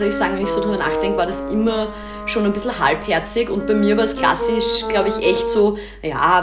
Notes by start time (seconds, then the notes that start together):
0.00 C#4
0.40 E3
0.82 D#3
1.24 C#3
1.67 G#3
3.55 C#4
4.15 C4
4.37 A#3
4.79 A3
5.21 A#3